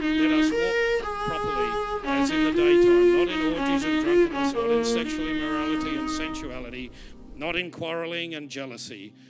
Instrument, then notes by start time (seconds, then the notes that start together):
viola
0.00 D#4
0.51 A#4
1.02 G#4
2.04 C#4
2.28 D#4
2.53 F4
3.28 D#4
3.56 C#4
3.81 D#4
4.05 F4
4.31 C#4
4.53 A#3
5.04 D#4